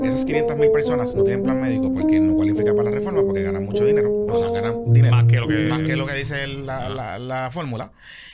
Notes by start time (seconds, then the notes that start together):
0.00 C4
0.30 A#3
0.57 A3
0.84 B3
1.15 G3
1.43 C4
1.98 D#4
2.56 G#3
3.12 G3
3.72 G#3
4.30 A#3
4.85 A#2
5.44 D#3